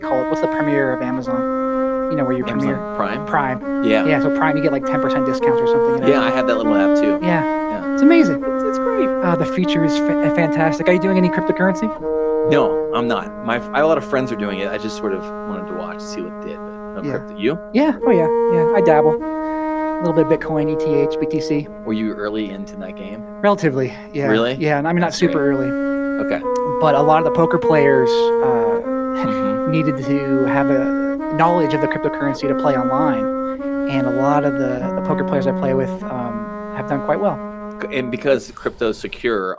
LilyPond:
\new Staff \with { instrumentName = "bassoon" } { \time 4/4 \tempo 4 = 50 dis'4 c'4 gis4 cis'4 | c'8 ais8 c'8 d'8 dis'8 cis'8 c'4 | d'4 dis'4 dis4 gis4~ | gis2. ais4 |
dis'4 dis4 gis2~ | gis4 cis'4 b4 ais4 | c'4 cis'4 dis'4 c'4 | cis'4 fis4 gis2 | }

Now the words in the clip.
call it? What's the premiere of Amazon? You know where your premiere Amazon Prime. Prime. Yeah. Yeah, so Prime you get like ten percent discounts or something. Yeah, I have that little app too. Yeah, Yeah. it's amazing. It's, it's great. Uh, the feature is fa- fantastic. Are you doing any cryptocurrency? No, I'm not. My I have a lot of friends are doing it. I just sort of wanted to watch see what it did, but no Yeah. crypto. You Yeah. Oh yeah. Yeah. I dabble. A little bit of Bitcoin, ETH, BTC. were you early into that game? Relatively. Yeah. Really? Yeah. And I mean not super great. early, Okay. but a lot of the poker players uh, Mhm. needed to have a knowledge of the cryptocurrency to play online. And a lot of the, the poker players I play with um, have done quite well. And because crypto's secure